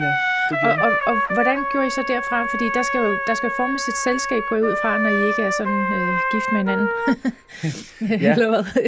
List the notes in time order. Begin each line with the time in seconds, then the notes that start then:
0.00 F#5
0.52 E5
0.77 D5
1.00 C#5
1.28 D5
1.55 C#5
4.61 D5
5.64 C5
6.65 A#4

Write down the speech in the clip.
vi, ja. Det gjorde og, og, og, hvordan gjorde I så derfra? Fordi der skal jo der skal formes et selskab, gå ud fra, når I ikke er sådan øh, gift med hinanden. ja, eller hvad?